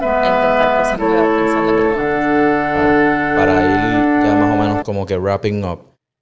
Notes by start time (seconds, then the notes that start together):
0.00 G#3 B3 B4 E5
0.97 A3 E4 A4 C#5
1.94 D3 D4 F#5
3.89 D4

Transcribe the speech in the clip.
a intentar cosas nuevas pensando en que no va a funcionar. Claro. Para ir ya más o menos como que wrapping up,